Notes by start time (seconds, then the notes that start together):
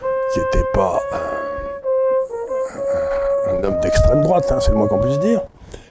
0.01 C5
0.91 C#5
1.82 C5
2.29 A#4
2.48 C5
2.74 C#5
3.64 D#5
4.32 C#5